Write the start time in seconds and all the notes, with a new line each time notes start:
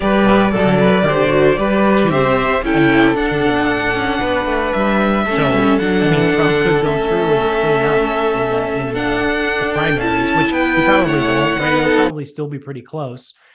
0.00 G3 G4 B4 D5
0.51 F#3 A4
0.80 B4
1.04 D3 G4 C5
1.28 F#4
1.57 G3 G4 B4
2.08 C4 C5 E5
2.62 C#4 E4 A4 G5
3.15 D4 F#5
3.94 C#4
4.20 B3 B4
4.45 A3
4.73 G3 E5
5.24 A3 C#4 A4
5.53 G3
5.78 F#3 D4 F#5
6.06 E3
6.33 D3
6.83 A3 C#4 E5
8.94 D4 F#5
9.74 G5
9.96 C#4 E4 A5
10.50 B3 B4 G5
11.03 A3 C#5 F#5
11.59 B3 D#4 B4
11.84 A4